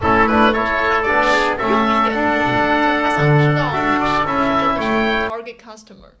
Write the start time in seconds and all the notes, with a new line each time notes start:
0.01 A3 C#4 E4 A4
0.27 D4 B4
0.52 E4 A4 C#5
1.02 B3 D4 D5
1.32 G#4
1.57 A3 C#4 A4 E5
2.11 D4 F#5
3.17 D3
3.71 D4 F#4 E5
4.00 D5
4.25 C#4 E4 E5
4.75 A3 C#5 G5